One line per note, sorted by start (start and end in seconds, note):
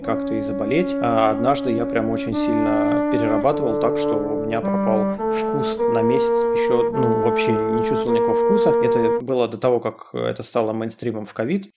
0.00 2.31 C#4
2.31 3.46 D4
3.48 4.62 D3
4.62 5.17 G3
5.17 5.74 A3
5.76 6.91 A#3
6.91 8.06 A3
8.06 9.20 A#3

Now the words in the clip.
как-то и заболеть. А однажды я прям очень сильно перерабатывал так, что у меня пропал вкус на месяц. Еще, ну, вообще не чувствовал никакого вкуса. Это было до того, как это стало мейнстримом в ковид.